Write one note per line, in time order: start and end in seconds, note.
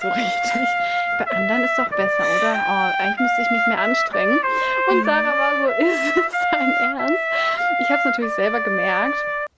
0.00 1.25 F5
1.25 1.89 E5
1.91 2.52 D5
2.52 3.16 G5
3.16 3.76 F5
3.76 4.08 E5
4.12 4.42 D5
4.42 5.03 C5
5.03 5.66 D5
5.67 6.30 E5
6.32 6.96 F5
6.98 7.57 E5
7.57 8.20 F5
8.21 9.47 D5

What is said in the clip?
so richtig. Bei anderen ist doch besser, oder? Oh, eigentlich müsste ich mich mehr anstrengen. Und mhm. Sarah war so, ist es dein Ernst? Ich habe es natürlich selber gemerkt